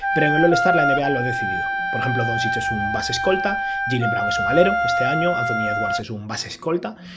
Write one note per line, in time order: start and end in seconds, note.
0.00 0.49 G5
0.49 0.99 F5
1.01 4.00 G5
4.00 6.00 F5